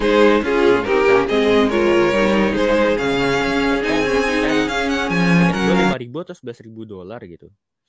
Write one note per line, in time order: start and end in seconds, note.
0.00 0.42 G#3
0.00 0.43 D#4
0.00 0.41 G#4
0.00 0.44 C5
0.42 0.84 C#4
0.42 0.85 F4
0.42 0.86 F4
0.42 0.84 G#4
0.84 1.04 C4
0.84 1.08 D#4
0.84 1.28 G4
0.84 1.26 A#4
1.04 1.26 A#3
1.04 1.28 C#4
1.28 2.11 G#3
1.28 1.71 C4
1.28 1.68 G#4
1.28 1.70 D#5
1.68 2.13 F4
1.68 2.53 A#4
1.68 2.55 C#5
2.11 2.53 G3
2.11 2.96 D#4
2.53 2.96 G#3
2.53 5.50 G#4
2.53 2.97 C5
2.96 3.41 C#3
2.96 3.81 C#4
2.96 3.82 F5
3.42 3.83 C#4
3.82 4.67 C4
3.82 4.03 D#4
3.82 4.47 G#5
4.05 4.26 C#4
4.27 4.69 D#4
4.48 4.68 F#5
4.67 5.09 C#4
4.67 5.93 C#4
4.67 4.89 F5
4.89 5.09 F#5
5.09 5.52 F3
5.09 5.52 G#5
5.50 5.93 F#3
5.50 5.93 A#4
5.50 5.74 F#5
5.74 5.93 F5